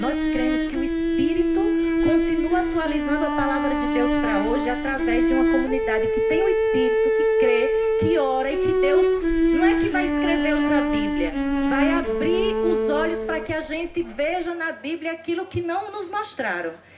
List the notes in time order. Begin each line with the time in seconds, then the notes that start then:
0.00 D#4
0.74 E4
2.84 D4
4.98 E4
5.67 A4
8.50 F#4
9.21 E4
9.91 D4
11.32 C#4
12.03 A3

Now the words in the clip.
Nós cremos que o Espírito continua atualizando a palavra de Deus para hoje através de uma comunidade que tem o Espírito, que crê, que ora e que Deus não é que vai escrever outra Bíblia, vai abrir os olhos para que a gente veja na Bíblia aquilo que não nos mostraram.